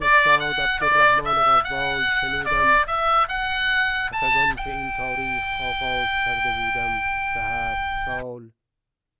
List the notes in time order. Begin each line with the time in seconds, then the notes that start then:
0.01 D5
0.39 F#5
0.80 D5
1.24 E5
1.63 F#5
2.45 D5
2.87 E5
3.28 F#5
4.12 A5
4.56 G5